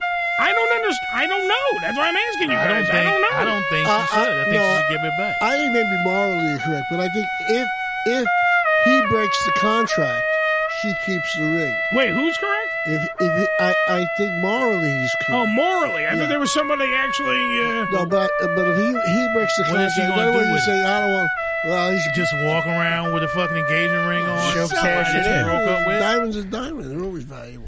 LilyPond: \new Staff \with { instrumentName = "trumpet" } { \time 4/4 \tempo 4 = 73 f''4 fis''4 gis''4 dis''4 | cis''4 dis''4 f''2 | fis''2 f''8 dis''8 cis''4 | dis''4 e''2. |
dis''4 e''2. | cis''2 d''4 e''4 | fis''2 e''2 | d''2 fis''4 e''4 | }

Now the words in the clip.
I don't understand. I don't know. That's why I'm asking you I don't guys. think. I don't know. I don't think Uh, she should. I think no, she should give it back. I think maybe morally correct, but I think if if he breaks the contract, she keeps the ring. Wait, who's correct? If if he, I I think morally he's correct. Oh, morally. I Yeah. thought there was somebody actually. Uh, No, but but if he he breaks the contract, What is contract, he in gonna do you with say I don't want. Well, he's Just walk around with a fucking engagement ring on. She'll cash it in. broke up with. Diamonds are diamonds. They're always valuable.